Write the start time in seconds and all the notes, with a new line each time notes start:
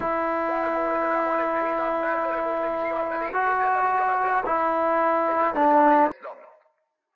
0.00 E4
3.33 F#4
4.45 E4
5.55 D4